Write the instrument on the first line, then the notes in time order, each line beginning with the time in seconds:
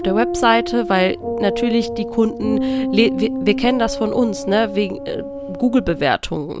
tuba
0.00 F4
1.22 A#3
2.42 C4
3.59 C#4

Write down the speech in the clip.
der Webseite, weil natürlich die Kunden, wir, wir kennen das von uns, ne, wegen äh, Google-Bewertungen,